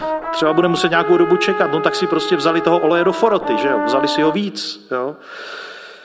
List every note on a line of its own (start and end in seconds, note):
0.00 0.22 D#4
0.22 0.46 E4
0.46 0.93 F#4
0.93 2.93 G#4
2.93 3.40 E4
3.43 4.37 D4